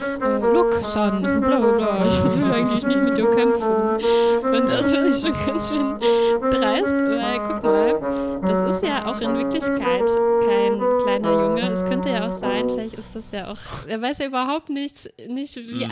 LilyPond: \new Staff \with { instrumentName = "bassoon" } { \time 4/4 \tempo 4 = 150 cis'8 c'8 ais4 gis4 cis'8 c'8 | ais8 gis8 fis4 gis4 cis'4 | ais4 a4 ais4 c'4 | cis'4 gis2 ais4 |
c'4 cis'4 gis4 dis4 | cis4 fis4 gis4 cis4 | cis'8 b8 ais2 b4 | e4 fis2 b,4 | }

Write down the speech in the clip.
äh, look, son, bla bla bla, ich will eigentlich nicht mit dir kämpfen. Und Ja. das finde ich schon ganz schön dreist, weil guck mal, das ist ja auch in Wirklichkeit kein kleiner Junge. Es könnte ja auch sein, vielleicht ist das ja auch, er weiß ja überhaupt nichts, nicht wie Hm.